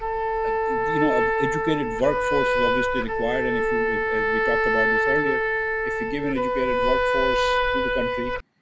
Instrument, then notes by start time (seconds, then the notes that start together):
oboe
0.00 A4
2.02 B4
3.07 A4
6.35 B4